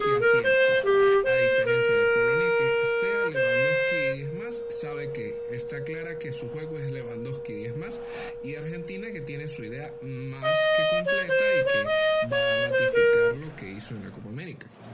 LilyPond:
\new Staff \with { instrumentName = "clarinet" } { \time 4/4 \tempo 4 = 144 gis'8 ais'8 c''4 g'4 c''4 | ais'1 | c''2 ais'2~ | ais'1~ |
ais'1~ | ais'1~ | ais'4 dis''4. cis''8 c''4 | cis''8 dis''4 cis''4 c''8 ais'4 | }